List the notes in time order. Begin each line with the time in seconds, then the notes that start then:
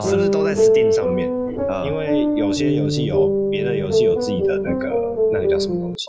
0.03 G3
0.55 A3
1.01 B3
1.56 C#4
2.06 D4
2.56 D3
3.12 G3
3.89 A3
4.15 B3
4.39 G3
4.66 C4
4.90 A#3
5.16 A3
5.42 G3
5.68 F3